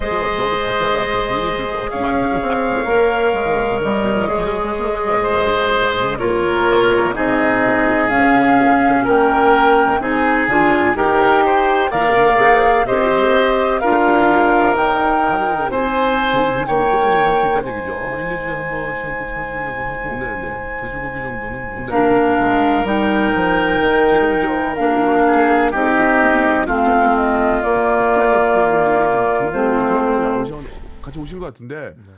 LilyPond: <<
  \new Staff \with { instrumentName = "flute" } { \time 4/4 \tempo 4 = 63 dis''2 f''2 | dis''2~ dis''8 cis''4 dis''8~ | dis''8 f''4 g''4 gis''4 g''8~ | g''8 f''4 dis''4 f''4 g''8~ |
g''8 gis''4 g''4 gis''4.~ | gis''2. f''4 | g''2 f''4 dis''4 | f''8 dis''8 d''2 c''4 | }
  \new Staff \with { instrumentName = "oboe" } { \time 4/4 c''2 cis''2~ | cis''4. c''4 ais'4 gis'8~ | gis'4. ais'4 gis'4 ais'8 | c''8 d''4 c''4 ais'4.~ |
ais'8 c''4 cis''4 c''4.~ | c''2. ais'4~ | ais'2~ ais'8 gis'8 g'4 | f'1 | }
  \new Staff \with { instrumentName = "clarinet" } { \time 4/4 gis'2. ais'4~ | ais'8 gis'2 f'4 dis'8~ | dis'8 cis'2 dis'8 f'8 g'8~ | g'8 ais'8 gis'8 g'4 f'4 dis'8~ |
dis'1~ | dis'2. d'4 | dis'2 d'4 dis'4 | c'4 ais2 c'4 | }
  \new Staff \with { instrumentName = "bassoon" } { \time 4/4 gis2 cis'8 c'8 ais8 gis8 | g8 gis2 ais4 c'8~ | c'8 cis'4 ais4 c'8 d'8 dis'8~ | dis'8 ais4 c'4 d'4 dis'8~ |
dis'8 c'4 ais4 gis4.~ | gis2. ais8 gis8 | g8 f8 dis4 ais4 c'4 | a4 ais2 a4 | }
>>